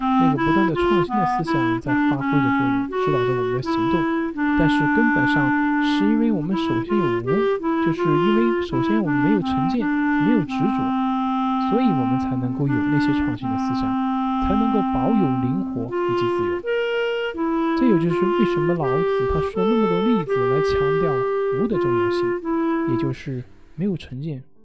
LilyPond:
\new Staff \with { instrumentName = "clarinet" } { \time 4/4 \tempo 4 = 83 c'8 e'8 f'8 b8 e'8 d'8 cis'4 | fis'4 e'4 d'2~ | d'4 e'8 f'8 g'8 e'8 f'4 | e'8 d'8 c'8 d'4 c'4.~ |
c'4. d'4 c'4.~ | c'2 f'4 ais'4 | e'4 f'4 g'4 a'4 | g'2 f'4 e'4 | }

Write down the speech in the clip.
那个不断的创新的思想在发挥着作用，指导着我们的行动，但是根本上是因为我们首先有无，就是因为首先我们没有成见，没有执着，所以我们才能够有那些创新的思想，才能够保有灵活以及自由。这也就是为什么老子他说那么多例子来强调无的重要性，也就是没有成见，